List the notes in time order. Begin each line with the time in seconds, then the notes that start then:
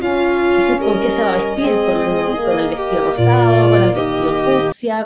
0.00 C#4 F4 F5
0.78 G3 A#4 D#5
1.58 G#3 C4 G#4
2.36 A#3
2.77 G4
3.17 A#2 F4 D5
3.93 D#3 G4 D#5